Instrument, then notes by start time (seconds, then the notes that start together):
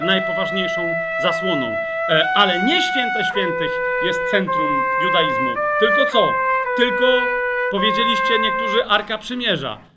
trumpet
0.00 E5
2.21 F#5
3.33 B4
4.46 C5
5.55 D5
6.12 C5
6.65 B4
7.77 C5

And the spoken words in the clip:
najpoważniejszą zasłoną. E, ale nie święte świętych jest centrum judaizmu. Tylko co? Tylko powiedzieliście niektórzy Arka Przymierza.